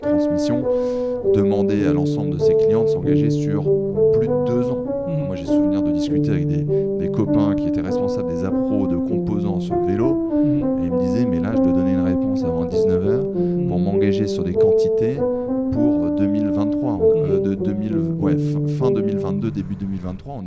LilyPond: \new Staff \with { instrumentName = "tuba" } { \time 4/4 \tempo 4 = 99 d'4 b4 g4 d4 | a4 d4 g8 a8 b4 | cis'4 d'4 d4 g4 | d'4 b4 c'4 f4 |
f'8 e'8 d'8 c'8 b4 c'4~ | c'8 b8 a8 g8 f4 g4 | a4 b8 c'8 d'2 | a8 g8 fis8 e8 d4 g4 | }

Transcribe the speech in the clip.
transmission, demandait à l'ensemble de ses clients de s'engager sur plus de deux ans. Mhm. Moi, j'ai souvenir de discuter avec des, des, copains qui étaient responsables des appros de composants sur le vélo. Mhm. Et ils me disaient, mais là, je dois donner une réponse avant 19h mhm. pour m'engager sur des quantités pour 2023. Euh, euh, mhm. de 2000, ouais, fin 2022, début 2023, on